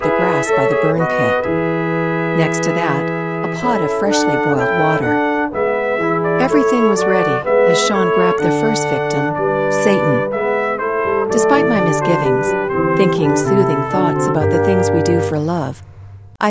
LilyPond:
<<
  \new Staff \with { instrumentName = "trumpet" } { \time 4/4 \tempo 4 = 125 e''2 dis''4 e''4~ | e''1~ | e''8 fis''4 g''4 fis''4 e''8~ | e''4 d''8 cis''4 d''4 e''8~ |
e''8 cis''4 fis''2 d''8~ | d''4. e''4 c''4 d''8~ | d''4 c''8 b'4 c''4 b'8 | a'2 g'2 | }
  \new Staff \with { instrumentName = "horn" } { \time 4/4 b'4 cis''4 b'2~ | b'2.~ b'8 a'8~ | a'2.~ a'8 b'8~ | b'8 gis'4 a'2 b'8~ |
b'8 a'2. b'8~ | b'2~ b'8 a'4.~ | a'8 g'8 fis'8 g'2~ g'8~ | g'4 fis'4 d'2 | }
  \new Staff \with { instrumentName = "trombone" } { \time 4/4 gis'4 a'8 gis'8 fis'4 gis'4~ | gis'2.~ gis'8 e'8~ | e'8 d'4 e'4 d'4 b8~ | b8 e'2 fis'4 b8~ |
b8 e'4 d'2~ d'8~ | d'4. b4 e'4 a8~ | a8 d'2 c'4 d'8 | e'4 d'8 c'8 ais2 | }
  \new Staff \with { instrumentName = "tuba" } { \time 4/4 e'4 a4 b4 e4~ | e2.~ e8 cis'8~ | cis'8 d'4 cis'4 d'4 gis8~ | gis8 e4 a4 fis4 gis8~ |
gis8 a4 d2 g8~ | g4. gis4 a8 g8 fis8 | e8 d4 g8 fis8 e4 d8 | c4 d4 g,2 | }
>>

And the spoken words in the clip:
the grass by the burn pit. Next to that, a pot of freshly boiled water. Everything was ready as Sean grabbed the first victim, Satan. Despite my misgivings, thinking soothing thoughts about the things we do for love, I